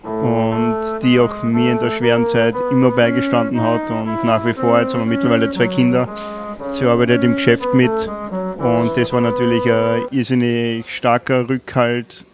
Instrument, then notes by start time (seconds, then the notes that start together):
bassoon
0.04 A2
0.50 A3
1.01 G#3
1.52 A3
2.01 A#3
2.52 B3
3.01 C#4
3.53 D#4
4.05 E4
4.55 C4
5.04 C#4
5.54 F#3
6.05 G#3
6.58 C#3
7.06 C#4
7.59 B3
7.81 A3
8.05 G#3
8.30 F#3
8.58 E3
9.09 B3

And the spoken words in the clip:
und die auch mir in der schweren Zeit immer beigestanden hat und nach wie vor, jetzt haben wir mittlerweile zwei Kinder, Sie arbeitet im Geschäft mit und das war natürlich ein irrsinnig starker Rückhalt.